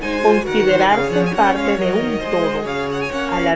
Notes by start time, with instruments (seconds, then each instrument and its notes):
0.00 cello G#3, viola D#4, violin C5 G#5
0.23 viola F4
0.41 viola F#4, violin A#4 F#5
0.47 cello D#3
0.66 violin C5
0.88 cello C#3, viola G#4, violin C#5 F5
1.10 cello F3, violin F#5
1.25 violin G#5
1.33 cello A#3, viola C#4, violin F#5
1.54 cello G#3, violin F5
1.77 cello F#3, viola A#4, violin D#5
1.99 cello D#3
2.18 viola G#4, violin C5
2.25 cello G#3
2.63 cello C#3, violin C#5 F5
2.92 violin F#5
3.01 violin G#5
3.10 cello A#3, viola C#4, violin F#5
3.30 violin F5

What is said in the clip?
considerarse parte de un todo, a la